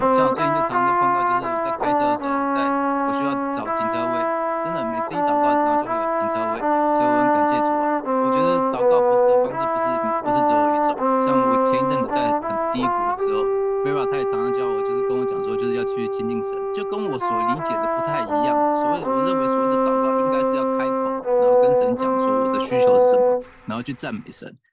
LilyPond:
\new Staff \with { instrumentName = "trombone" } { \time 4/4 \tempo 4 = 82 c'8 e'8 f'4 e'8 d'8 cis'4~ | cis'4 e'2 d'4 | e'4 d'2 c'4 | b4 e'4 d'4 c'4~ |
c'8 d'8 e'8 f'8 g'2~ | g'2.~ g'8 f'8 | e'4 d'4 c'2~ | c'4 b4 c'4 b4 | }